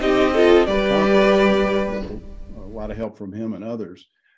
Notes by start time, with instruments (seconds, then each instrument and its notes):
0.00 cello C4, viola D#4, violin G4 D#5
0.33 viola F4, violin A4
0.66 cello G3, viola G4, violin B4 D5